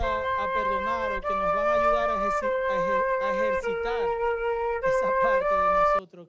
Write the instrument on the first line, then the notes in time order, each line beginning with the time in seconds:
flute
0.01 C5
1.22 D5
2.42 C5
3.62 A#4
4.82 C5
5.40 D5